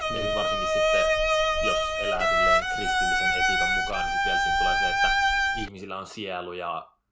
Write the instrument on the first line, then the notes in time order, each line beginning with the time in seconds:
violin
0.00 D#5
2.20 E5
2.61 F#5
3.92 G5